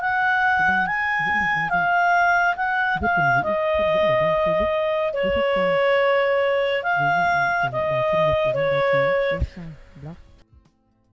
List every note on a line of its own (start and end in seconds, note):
0.00 0.86 F#5
0.86 1.69 G#5
1.69 2.55 F5
2.56 2.98 F#5
3.02 3.43 F5
3.43 5.13 D#5
5.13 6.83 C#5
6.83 7.69 F5
7.71 8.54 D#5
8.54 9.39 C#5